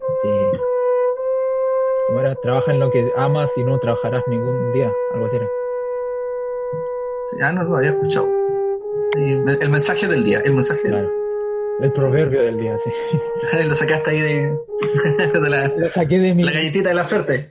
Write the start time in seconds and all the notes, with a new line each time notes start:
0.00 C5
0.58 B4
1.16 C5
2.34 B4
7.64 G4
8.80 G#4
12.35 A#4
14.67 G#4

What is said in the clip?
Sí. Como era, trabaja en lo que amas y no trabajarás ningún día. Algo así era. Sí, ah, no, no lo había escuchado. El mensaje del día, el mensaje Claro. El proverbio del día, sí. lo sacaste ahí de, de la, Lo saqué de mi. la galletita de la suerte.